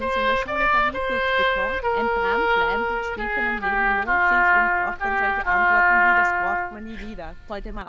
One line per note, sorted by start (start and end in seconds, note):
0.00 0.45 C5
0.47 0.92 D5
0.93 1.82 C5
1.82 3.17 A#4
3.18 3.61 G#4
3.61 4.05 G4
4.05 4.96 F4
5.00 5.44 G4
5.44 6.80 F4